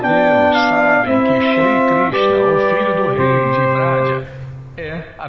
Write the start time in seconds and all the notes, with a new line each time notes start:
0.00 B3 D4 D5 G5
0.54 F5
1.05 C4 E4 C5 E5
1.59 F4
2.10 G3 G4 B4 D5
3.16 C3 C5